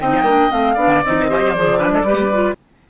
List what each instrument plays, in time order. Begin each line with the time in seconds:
0.00 bassoon C4, clarinet D#4, oboe D#5, flute G5
0.22 bassoon A#3, clarinet D4
0.49 bassoon A3, clarinet C4, flute F5
0.74 bassoon B3, clarinet D4, oboe D5
1.04 bassoon C4, clarinet D#4, flute D#5
1.28 clarinet G4, oboe C5
1.52 bassoon F3, clarinet G#4, flute D5
1.78 clarinet D4, oboe B4
1.93 oboe A4
2.02 bassoon G3, clarinet G4, oboe B4
2.33 clarinet F4